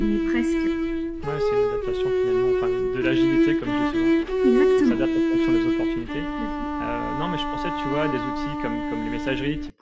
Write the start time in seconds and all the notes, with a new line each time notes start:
0.00 E4
1.23 G#4
1.82 F#4
3.01 E4
3.65 D4
3.93 E4
4.28 F#4
4.83 E4
6.08 D4